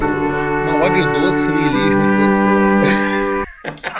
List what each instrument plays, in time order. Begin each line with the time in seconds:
0.00 cello D3, clarinet D4, trumpet F#4, flute A4
1.71 cello G3, trumpet G4, flute B4